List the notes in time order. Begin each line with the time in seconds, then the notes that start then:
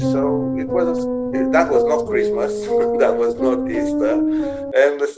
0.00 C4
0.68 B3
1.32 C4
1.71 A#3
2.05 G#3
2.67 A#3
3.38 C4
3.74 D4
4.06 D#4
4.39 C#4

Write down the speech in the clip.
So it was that was not Christmas, that was not Easter, and